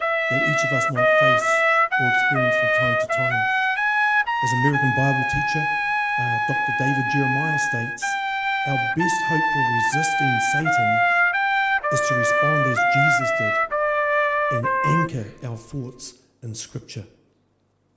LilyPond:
\new Staff \with { instrumentName = "trumpet" } { \time 4/4 \tempo 4 = 127 e''2 dis''4 e''4 | fis''4 dis''4. e''8 fis''4 | gis''4 ais''4 gis''2~ | gis''1~ |
gis''4 g''2 a''4~ | a''4 g''4. f''4. | g''4 d''2 f''4 | e''4 d''2 c''4 | }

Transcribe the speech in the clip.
that each of us might face or experience from time to time. As American Bible teacher, uh, Dr. David Jeremiah states, our best hope for resisting Satan is to respond as Jesus did and anchor our thoughts in Scripture.